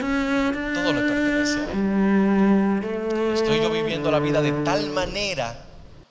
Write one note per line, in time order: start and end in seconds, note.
0.00 0.53 C#4
0.53 1.64 D4
1.72 2.82 G3
2.82 3.91 A3
3.91 5.02 D3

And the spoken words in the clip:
Todo le pertenece a Él. ¿Estoy yo viviendo la vida de tal manera